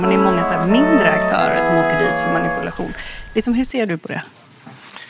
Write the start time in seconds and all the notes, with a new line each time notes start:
0.00 A3 C#4 E4 C#5
0.34 G#3 B3
0.66 F#3 A3 A4 D#5
1.34 E3 B3 G#4 E5
1.99 A#3 C#5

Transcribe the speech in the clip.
Men det är många så mindre aktörer som åker dit för manipulation. Liksom, hur ser du på det?